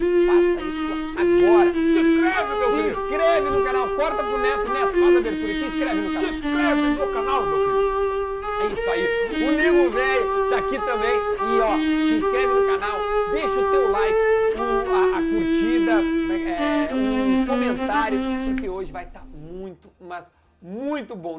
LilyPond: \new Staff \with { instrumentName = "viola" } { \time 4/4 \tempo 4 = 103 f'4 dis'4 f'4 e'4 | gis'4 g'2 gis'4 | g'8 f'8 dis'2 d'4 | g'2~ g'8 gis'8 ais'4 |
dis'8 f'8 g'4. gis'4 g'8 | dis'4 g'4 gis'4 g'4 | a'4 g'8 fis'8 e'2~ | e'8 d'8 c'4 b8 c'16 d'16 c'4 | }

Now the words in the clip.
faça isso agora. Te inscreve, meu Te querido! inscreve no canal, corta pro Neto, Neto, faz a abertura, te inscreve no Te canal. inscreve no canal, meu querido! É isso aí. O Nego Velho tá aqui também. E ó, te inscreve no canal, deixa o teu like, o, a, a curtida, como é, é, o comentário, porque hoje vai estar muito, mas muito bom.